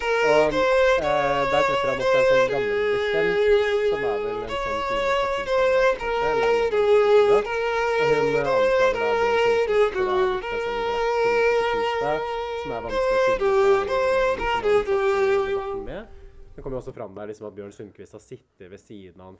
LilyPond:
\new Staff \with { instrumentName = "violin" } { \time 4/4 \tempo 4 = 121 ais'4 c''4 cis''2 | c''4 gis'2.~ | gis'4 cis''2 c''4 | ais'4. gis'4. ais'4~ |
ais'4 c''4 ais'4. gis'8 | fis'4 ais'2.~ | ais'2 c''4 g'4 | c''4 ais'8 gis'8 g'2 | }